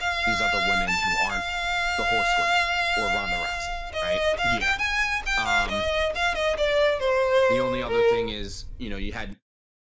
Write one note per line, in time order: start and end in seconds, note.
0.00 0.87 F5
0.87 1.29 A5
1.29 3.92 F5
3.93 4.37 D#5
4.38 4.59 F5
4.60 4.78 G5
4.78 5.22 G#5
5.26 5.45 G5
5.45 5.67 F5
5.69 6.13 D#5
6.15 6.34 F5
6.34 6.56 D#5
6.57 6.99 D5
6.99 7.86 C5
7.86 8.30 A#4